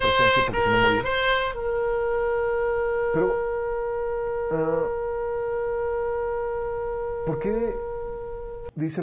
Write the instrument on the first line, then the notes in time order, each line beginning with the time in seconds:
oboe
0.00 C5
0.52 A#4
1.03 C5
1.54 A#4